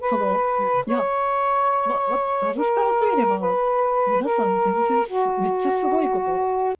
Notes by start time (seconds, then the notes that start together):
0.00 B4
0.86 C#5
2.55 A#4
3.40 B4
4.23 A#4
5.07 F#4